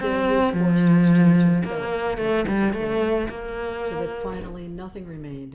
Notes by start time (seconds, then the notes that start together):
0.00 C4
0.53 F3
1.64 A#3
2.17 A3
2.47 G3
2.73 A3
3.29 A#3